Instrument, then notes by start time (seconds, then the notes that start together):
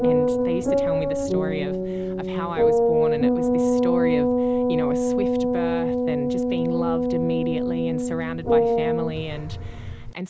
tuba
0.00 B3
0.65 C#4
1.28 F#3
2.56 A#3
3.19 B3
8.47 A#3